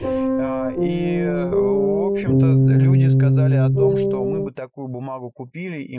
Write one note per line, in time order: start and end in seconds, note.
0.02 0.76 C4
0.76 1.50 F3
1.50 2.25 G3
2.26 3.75 C3
3.75 4.48 G3